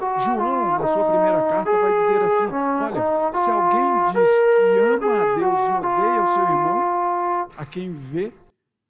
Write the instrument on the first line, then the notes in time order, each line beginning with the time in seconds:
trombone
0.00 F#4
0.38 F4
0.81 D#4
1.65 G#4
2.49 C#4
2.94 D#4
3.33 F4
4.14 A#4
5.01 G#4
5.41 F#4
5.82 F4